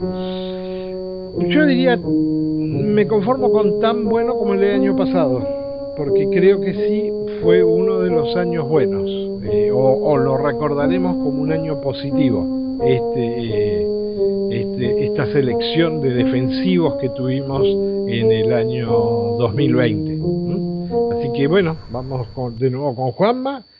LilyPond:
\new Staff \with { instrumentName = "tuba" } { \time 4/4 \tempo 4 = 89 fis2 f4 dis4 | cis4 gis4 ais4 c'4 | cis'4 g4 gis4 a4 | ais4 g4 gis4 ais4 |
c'4 cis'4 c'4 ais4 | gis4 g4 gis4 ais4 | c'4 cis'4 g4 a4 | ais4 dis4 f4 ais4 | }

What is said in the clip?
yo diría, me conformo con tan bueno como el año pasado porque creo que sí fue uno de los años buenos, eh, o, lo recordaremos como un año positivo, este, eh, este, esta selección de defensivos que tuvimos en el año 2020. Así que bueno, vamos de nuevo con Juanma